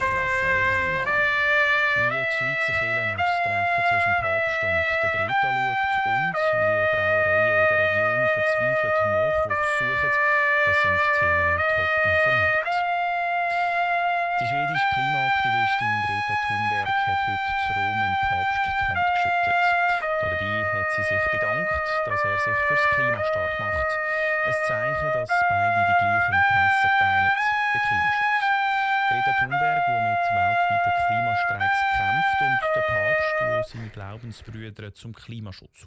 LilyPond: \new Staff \with { instrumentName = "trumpet" } { \time 4/4 \tempo 4 = 57 c''4 d''4 e''4 f''4 | e''4 g''4 dis''2~ | dis''4 d''2 dis''4 | f''2 g''4 gis''4 |
g''2 f''4 dis''4~ | dis''4 d''4 dis''2 | f''4 g''4 gis''4 g''4 | f''2 g''4 dis''4 | }